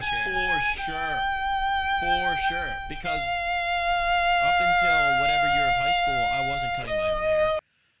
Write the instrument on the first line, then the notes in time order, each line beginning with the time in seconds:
violin
0.00 G#5
0.77 G5
3.03 F5
6.87 D#5